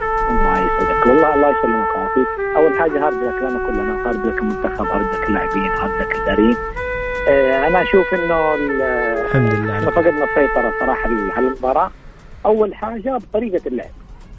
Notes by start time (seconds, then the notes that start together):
0.00 A4
2.37 G4
2.90 F#4
4.83 A4
6.75 B4
8.68 A4
9.15 G#4
9.64 A4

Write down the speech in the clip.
الله يسعدك. والله الله يسلمك ويعافيك. أول حاجة hard luck لنا كلنا hard luck المنتخب hard luck اللاعبين hard luck الاداريين آه، أنا أشوف إنه ال- الحمد لله إحنا فقدنا السيطرة صراحة على المباراة. أول حاجة بطريقة اللعب.